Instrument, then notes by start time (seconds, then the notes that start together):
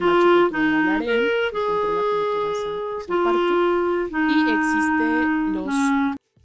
clarinet
0.00 F4
0.50 D#4
1.04 A#4
1.52 G#4
3.08 F4
4.10 D#4
5.63 C#4